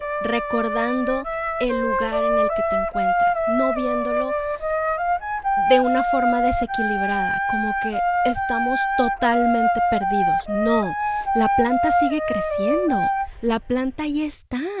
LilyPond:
\new Staff \with { instrumentName = "flute" } { \time 4/4 \tempo 4 = 144 d''2. e''4 | c''4 d''4 e''4 f''4 | e''4 d''2 dis''4 | f''8 gis''8 g''4 f''2 |
g''2. f''4 | g''2 f''2 | g''4 dis''4 gis''4 g''4 | f''4 dis''4 d''4 g''4 | }